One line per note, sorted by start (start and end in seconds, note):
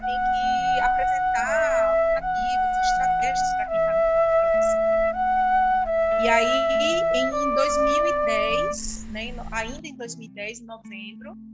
0.00 1.46 F#5
1.46 2.19 E5
2.20 3.66 F#5
3.66 5.12 E5
5.12 5.85 F#5
5.85 7.31 E5
7.31 8.77 D5